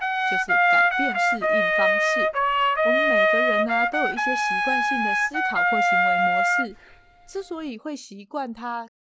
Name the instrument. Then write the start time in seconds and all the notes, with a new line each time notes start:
trumpet
0.00 F#5
0.48 F5
0.91 F#5
1.14 F5
1.41 D#5
2.33 C#5
2.76 D#5
3.68 F5
3.92 F#5
4.16 G#5
5.33 F#5
5.54 F5